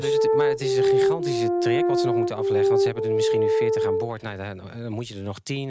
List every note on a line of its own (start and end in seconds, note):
0.00 0.58 A4
0.60 1.17 G4
1.17 2.33 F4
2.35 2.93 G4
2.94 4.10 A4